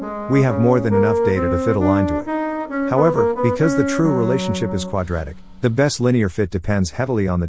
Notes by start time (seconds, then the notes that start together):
0.00 G#3
0.46 C#3
0.90 A#3
1.34 C4
1.78 D4
2.26 D#4
2.69 C#4
2.95 B3
3.14 A#3
3.35 B3
3.58 C#4
4.03 F#3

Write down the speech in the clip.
We have more than enough data to fit a line to it. However, because the true relationship is quadratic, the best linear fit depends heavily on the